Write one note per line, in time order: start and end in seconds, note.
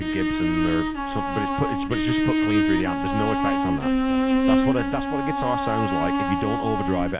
0.00 0.94 D#4
0.94 1.90 C#4
1.90 2.84 D#4
2.84 3.79 C#4
3.81 4.75 C4
4.75 7.13 C#4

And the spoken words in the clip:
a Gibson or something. But it's put, it's, but it's just put clean through the amp. There's no effect on that. Yep. That's what a that's what a guitar sounds like if you don't overdrive it